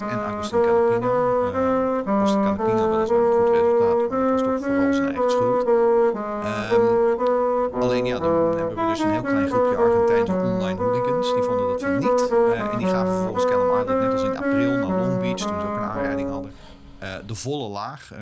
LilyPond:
\new Staff \with { instrumentName = "bassoon" } { \time 4/4 \tempo 4 = 117 gis4 ais4 b4 c'4 | g4 a4 ais2 | c'4 cis'4 b4 ais4 | gis4 ais4 b4 b,4 |
e4 e'8 dis'8 cis'8 b8 ais4 | fis4 b2 cis'8 b8 | ais8 gis8 fis4 b4 c'4 | cis'4 fis4 gis4 cis4 | }